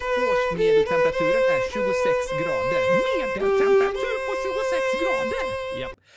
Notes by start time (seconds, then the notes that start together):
0.00 B4
0.57 A4
0.86 B4
1.12 C5
1.71 B4
2.26 C5
3.39 G4
3.94 C5